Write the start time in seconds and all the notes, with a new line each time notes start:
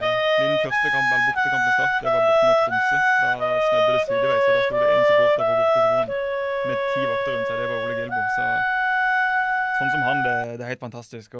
0.00 D#5
0.69 G#5
1.35 F#5
2.03 E5
2.69 F#5
3.38 D#5
4.07 C#5
4.71 D5
5.37 E5
6.07 C#5
8.09 F#5